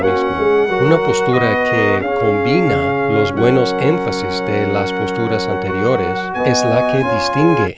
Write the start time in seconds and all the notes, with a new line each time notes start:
0.00 A#3 C#4 F#4 F#5
0.37 G#3 G#4
0.68 F#3 F#4 A#4
1.32 B3 B4 D#5
1.68 A#4
1.99 C#4 G#4 F5
2.66 C#3
3.35 F#3 A#4 F#5
5.67 F#4
6.34 B3 D#5 G#5
7.02 C#4 F4 C#5
7.35 G#4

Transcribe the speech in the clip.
mismo. Una postura que combina los buenos énfasis de las posturas anteriores es la que distingue